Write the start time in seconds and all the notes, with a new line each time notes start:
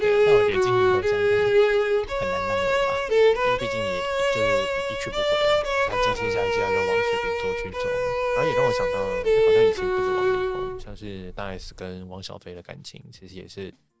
0.00 G#4
0.53 F#4
1.02 G#4
2.08 C#5
3.09 A4
3.35 B4
3.58 C#5
5.12 D5
5.64 C#5
5.91 B4
6.15 A#4
7.72 B4
9.23 A4
9.77 F#4